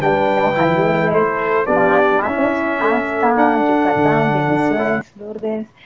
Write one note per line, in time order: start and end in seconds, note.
0.00 0.56 G3
0.00 0.54 D4
0.00 1.12 B4
0.00 1.13 G5
0.54 1.11 E3
0.54 1.66 E4
1.11 1.66 A3
1.11 1.66 A4
1.11 1.66 C5
1.66 2.23 B3
1.66 2.24 D4
1.66 2.22 G4
1.66 2.22 D5
2.22 2.80 C#4
2.22 3.35 C#4
2.22 2.80 E4
2.22 3.34 E5
2.80 3.36 A3
2.80 5.01 A4
3.35 4.75 D4
3.35 3.92 D4
3.35 5.01 F#5
3.95 4.47 D3
4.47 4.75 D4
4.75 5.01 C#4
4.75 5.01 E4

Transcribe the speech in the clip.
También tenemos a Lourdes Matos hasta Yucatán. Bendiciones Lourdes.